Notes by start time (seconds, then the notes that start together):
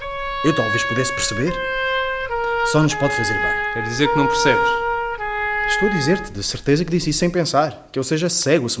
0.00 C#5
1.45 C5
2.29 A#4
2.89 G#4
4.03 A#4
5.18 G#4